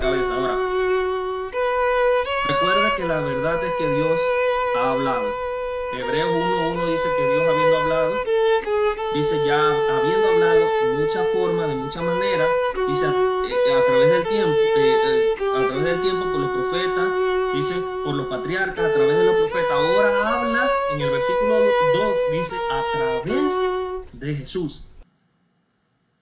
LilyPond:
\new Staff \with { instrumentName = "violin" } { \time 4/4 \tempo 4 = 80 fis'2 b'4 cis''4 | b'1 | ais'4 b'2 a'8 gis'8 | a'1 |
b'4 fis'4 b'4 a'4~ | a'8 g'8 fis'2.~ | fis'4 a'4 b'4 cis''4 | b'2 ais'4 fis'4 | }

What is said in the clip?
cabeza. Ahora, Recuerda que la verdad es que Dios ha hablado. Hebreos 1.1 dice que Dios habiendo hablado, dice ya habiendo hablado mucha forma, de mucha manera, dice a, eh, través del tiempo, eh, eh, a través del tiempo por los profetas dice, por los patriarcas, a través de los profetas. Ahora habla, en el versículo 2, dice, a través de Jesús.